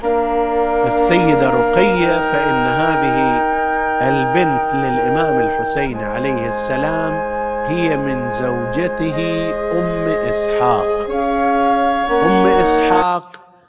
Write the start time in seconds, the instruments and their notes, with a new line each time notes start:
0.00 bassoon A#3, viola D4, oboe A#4, flute F5
1.95 viola D#4, bassoon D#4, flute G5
4.92 bassoon D#3
5.89 bassoon G#3, oboe C5, flute G#5
9.10 viola G#4, flute D#5
11.06 bassoon C#4, oboe C#5, flute F5
12.06 bassoon A#3, viola C#4, flute F#5
12.55 viola D#4